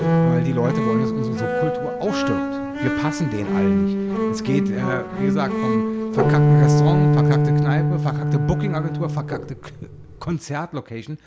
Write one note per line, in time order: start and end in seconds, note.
0.00 0.68 E3
0.68 1.36 A3
1.36 2.05 B3
2.05 2.74 C#4
2.74 3.43 D4
3.45 4.14 G3
4.14 4.45 A3
4.45 4.80 G3
4.80 5.14 F#3
5.15 5.49 G3
5.49 6.18 A3
6.21 9.31 D3